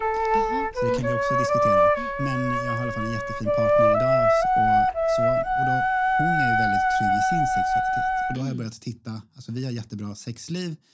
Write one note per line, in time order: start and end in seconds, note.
0.00 0.72 A4
0.74 0.99 B4
1.02 1.48 C#5
1.48 1.94 D5
1.94 3.42 C#5
3.45 3.94 D5
3.94 4.42 E5
4.42 4.90 F#5
4.93 5.43 E5
5.43 8.36 F#5